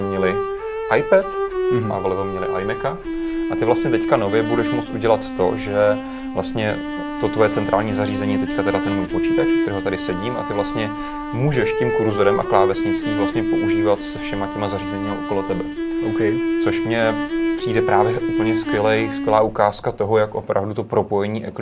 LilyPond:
\new Staff \with { instrumentName = "viola" } { \time 4/4 \tempo 4 = 99 g'4 a'4 g'8 fis'8 g'4~ | g'4 e'2 d'4 | c'2. d'4~ | d'4 c'4 d'4 e'4 |
d'2. a'4 | g'8 fis'8 e'8 d'8 e'4 d'4~ | d'2 e'2 | d'8 e'8 fis'4 e'8. d'16 cis'4 | }